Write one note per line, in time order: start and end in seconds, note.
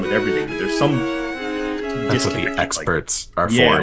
0.00 0.48 D#4
0.00 0.45 F#4
0.00 0.25 B4
0.00 0.46 F#5
0.25 0.48 A4
0.47 1.38 E4
0.47 0.89 E4
0.47 0.89 G#4
0.47 0.91 G#5
0.89 1.33 A#3
0.89 1.34 C#5
0.89 1.80 F#5
1.33 1.78 C4
1.33 2.71 G#4
1.40 1.83 D#4
1.80 2.69 C#4
1.80 2.73 C#4
1.80 2.72 E5